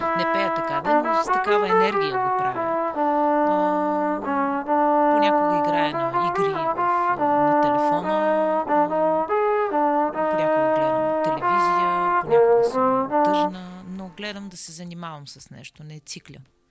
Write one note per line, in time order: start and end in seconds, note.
0.00 0.84 E4
0.85 1.04 D4
1.04 1.25 E4
1.27 1.46 F#4
1.46 1.67 G#4
1.68 1.89 A4
1.91 2.12 G4
2.12 2.54 F#4
2.54 2.94 E4
2.94 4.21 D4
4.25 4.66 C#4
4.66 5.92 D4
5.92 6.13 E4
6.13 6.34 F4
6.34 6.54 G4
6.54 6.75 E4
6.76 7.17 F4
7.17 8.02 D4
8.03 8.66 D#4
8.68 8.89 D4
8.89 9.28 D#4
9.28 9.71 G#4
9.71 10.13 D4
10.13 11.40 D#4
11.40 12.25 F4
12.27 12.70 A#3
12.70 13.09 C4
13.09 13.51 D4